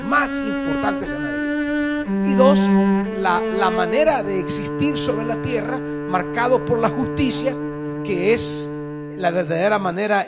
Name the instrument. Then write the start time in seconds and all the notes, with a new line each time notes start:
cello
0.00 C#4
1.05 D4
2.05 G3
3.05 A3
4.08 D3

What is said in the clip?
más importantes en la vida. Y dos, la, la manera de existir sobre la tierra marcado por la justicia, que es la verdadera manera